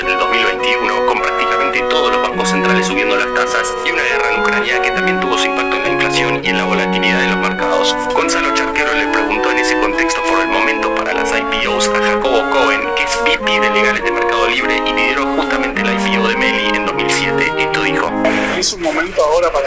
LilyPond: <<
  \new Staff \with { instrumentName = "oboe" } { \time 4/4 \tempo 4 = 103 fis''4 dis''4 e''4 dis''4 | cis''4 dis''2 f''4 | fis''4 gis''2 fis''4~ | fis''2 e''4 fis''8 gis''8 |
a''4 gis''2 fis''8 f''8 | dis''4 f''4 fis''8 f''8 dis''4 | cis''4 dis''4 f''4 dis''8 cis''8 | c''4 ais'2 gis'4 | }
  \new Staff \with { instrumentName = "saxophone" } { \time 4/4 cis''4 b'4 cis''4 b'4 | ais'4 b'2. | cis''2~ cis''8 b'8 ais'4~ | ais'4 b'4. a'4. |
b'2 cis''8 c''8 ais'8 cis''8 | c''4 cis''2 c''4 | ais'4 gis'2 ais'4~ | ais'8 gis'4. g'4 dis'4 | }
  \new Staff \with { instrumentName = "saxophone" } { \time 4/4 fis'1~ | fis'2. gis'4 | fis'2 f'4 cis'4~ | cis'4 d'4 e'4 d'8 e'8 |
fis'4 e'2 cis'4 | gis'2 ais'4 gis'4 | f'4 dis'4 cis'8 c'8 ais4 | c'8 dis'8 f'8 ais8 dis'8 cis'8 c'4 | }
  \new Staff \with { instrumentName = "cello" } { \time 4/4 ais4 b4 ais4 b4 | fis4 b4 ais4. gis8 | ais8 fis8 cis'4 cis4 fis4~ | fis4 b4 cis'4 d'4 |
dis'4 e'4 a2 | gis4 cis'4 ais4 gis4 | ais4 c'4 cis'4 g4 | gis4 cis4 dis4 gis,4 | }
>>